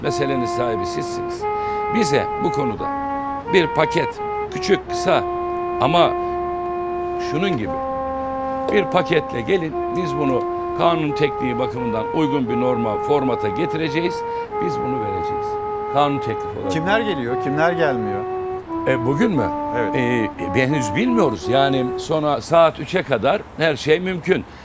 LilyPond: \new Staff \with { instrumentName = "saxophone" } { \time 4/4 \tempo 4 = 87 f'2 gis'2 | cis'4 ais'4 gis'8 fis'8 f'4~ | f'2. c'4~ | c'2 f'2 |
gis'4 ais'4 gis'2 | ais'4 gis'2. | cis'4 fis'2 e'4 | d'4. cis'8 d'8 e'8 fis'4 | }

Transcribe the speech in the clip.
Meselenin sahibi sizsiniz. Bize bu konuda bir paket küçük kısa ama şunun gibi bir paketle gelin biz bunu kanun tekniği bakımından uygun bir norma formata getireceğiz. Biz bunu vereceğiz. Kanun teklifi olarak. Kimler geliyor, kimler gelmiyor? E, bugün mü? Evet. E, e, henüz bilmiyoruz. Yani sonra saat 3'e kadar her şey mümkün.